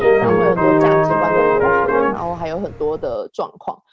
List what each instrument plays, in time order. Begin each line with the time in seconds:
0.00 tuba G3, trombone A#3, horn A#4, trumpet D#5
0.27 tuba F3, horn G#4, trumpet C#5
0.55 tuba D#3, trombone D#4, horn G4, trumpet C5
0.79 trumpet C#5
1.06 tuba G#3, horn G#4, trumpet C5
1.34 tuba A#3
1.59 tuba C#4, trombone F4, trumpet A#4
1.87 tuba A#3, trombone C#4, trumpet C5
2.01 trumpet C#5